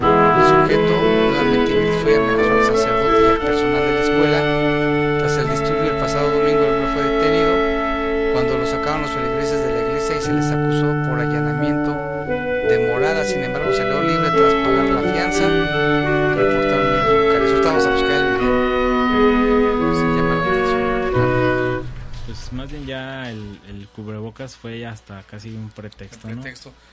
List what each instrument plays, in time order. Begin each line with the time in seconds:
0.00 tuba E3, viola G#3, clarinet B3, oboe E4
0.35 tuba D#3, viola F#3
0.67 tuba E3, viola G#3, clarinet E4, oboe B4
1.00 tuba F#3, viola A3
1.37 tuba G#3, viola B3
1.70 tuba E3, viola G#3
2.02 tuba A3, viola A3, oboe C#5
2.37 tuba B3, oboe D5
2.73 tuba C#4, clarinet A4, oboe E5
3.06 tuba A3, viola E4
3.39 viola D4, tuba D4, oboe F#5
4.11 tuba D3
5.43 tuba A3, viola C#4, oboe E5
10.22 tuba D3, viola D4, oboe F#5
11.58 tuba D4
11.91 tuba C#4
12.27 tuba B3, clarinet B4
12.63 tuba A3
12.95 tuba G3
13.26 tuba F#3
13.60 tuba G3, oboe E5
13.98 tuba E3
14.32 tuba A3, viola C#4, clarinet A4
14.64 tuba G3
14.99 tuba F#3, viola D4, oboe F#5
15.31 tuba E3, clarinet G4
15.64 tuba D3, clarinet A4
16.03 clarinet F#4
16.35 tuba G3, clarinet B4, oboe E5
17.02 tuba A3, viola C#4, clarinet A4
17.38 clarinet G4
17.70 tuba A#3, clarinet F#4, oboe F#5
18.39 viola B3, tuba B3, oboe D#5
19.09 tuba G#3, clarinet G#4
19.78 tuba E3, oboe C#5
20.42 tuba F#3, viola A#3, clarinet F#4
21.12 tuba B2, viola D#4, oboe B4